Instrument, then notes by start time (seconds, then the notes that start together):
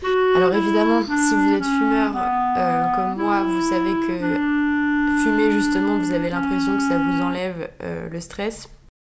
clarinet
0.02 F#4
0.52 E4
1.07 D4
1.58 C#4
2.12 B3
3.16 E4
4.19 D4
6.32 C#4